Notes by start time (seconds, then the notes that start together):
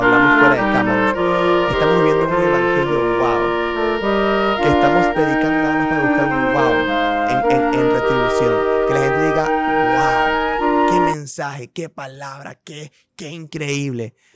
0.00 A#3 D4 F4 A#4
0.30 A3
0.55 G3 D#4 G4
0.85 A4 C5
1.13 F3 F4 A#4 D5
1.70 D#3 G4 C5
2.28 F3 F4 A4
2.84 A#3 A#4 D5
3.74 A3
4.00 G3 G4 D#5
4.56 D4 F4 F5
5.12 D#4 G5
5.99 D4
6.29 C4 C5
6.55 A#3
6.86 G#3 F5
7.41 A#3 D4 A#4
7.73 D#5
8.00 D#3 G4
8.88 G4
9.40 D#4 A#4 G5
9.99 D#4
10.31 G#5
10.57 D4 F4 A#5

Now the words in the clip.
hablamos fuera de cámaras. Estamos viviendo un evangelio wow, que estamos predicando nada más para buscar un wow en, en, en retribución. Que la gente diga, wow, qué mensaje, qué palabra, qué, qué increíble.